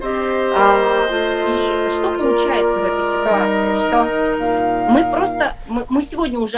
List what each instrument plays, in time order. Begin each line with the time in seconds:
0.00 bassoon C4, clarinet G4, oboe C5, flute D#5
0.55 bassoon A#3
1.08 bassoon A3, clarinet F4
2.18 bassoon A#3, oboe A#4, flute D5
2.75 bassoon G#3
3.26 bassoon G3, clarinet D#4, flute D#5
3.85 bassoon D#3
4.37 bassoon A#2, flute F5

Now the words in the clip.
А, и что получается в этой ситуации? Что мы просто, мы, мы сегодня уже